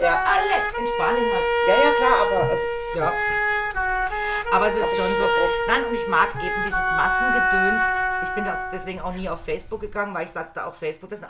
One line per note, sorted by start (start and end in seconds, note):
0.00 0.36 F#4
0.36 0.72 G#4
0.72 2.97 A#4
3.00 3.74 G#4
3.74 4.09 F#4
4.09 4.44 G#4
4.44 6.32 A#4
6.34 6.70 G#4
6.70 8.95 F#4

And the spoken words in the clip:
Ja. Alle. In Spanien halt. ja, ja, klar, aber äh, Ja. Aber es ist schon so. drauf. Nein, und ich mag eben dieses Massengedöns. Ich bin deswegen auch nie auf Facebook gegangen, weil ich sagte auch Facebook, das sind